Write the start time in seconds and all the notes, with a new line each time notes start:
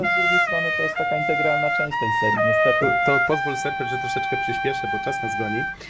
0.03 F5
0.47 D#5
0.95 F5
1.90 A#5
2.36 D#5
2.82 F5
3.31 G5